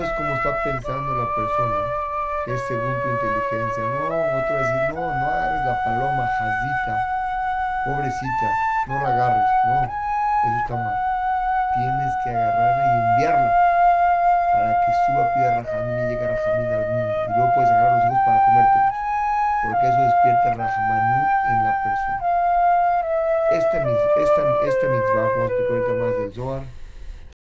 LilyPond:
\new Staff \with { instrumentName = "flute" } { \time 4/4 \tempo 4 = 73 e''4 d''2 cis''4~ | cis''4 e''4 fis''2~ | fis''2 a''8. gis''16 fis''4 | gis''4 fis''2 f''4~ |
f''2. dis''4~ | dis''4 f''4 g''4 gis''4 | f''4 g''2 f''4 | e''4 d''4 c''4 b'4 | }